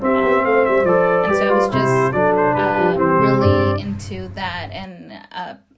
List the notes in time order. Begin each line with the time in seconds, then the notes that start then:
0.00 C4 G4 E5
0.24 B3
0.43 A3 C5 F5
0.65 G3 E5
0.84 F3 A4 D5
1.28 G3 G4 B4
1.49 F4
1.70 C3 E4 G4 C5
2.12 F#3 D4 A4 D5
2.36 C5
2.54 G3 G4 B4
2.77 F3
2.95 E3 C4 C5
3.17 C3
3.40 G2 D5